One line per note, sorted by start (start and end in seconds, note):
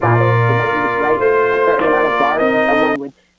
0.00 0.61 A#2
0.00 2.37 F4
0.00 1.18 A#4
0.00 1.19 D5
0.61 1.18 A#3
1.18 1.78 A3
1.18 2.07 C5
1.18 1.79 C5
1.79 2.39 A#3
1.79 2.38 D5
2.08 2.67 A#4
2.37 2.96 C4
2.37 2.96 D#4
2.37 2.96 D#5
2.68 2.96 A4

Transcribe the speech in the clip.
battles. So like you would write a certain amount of bars, and someone would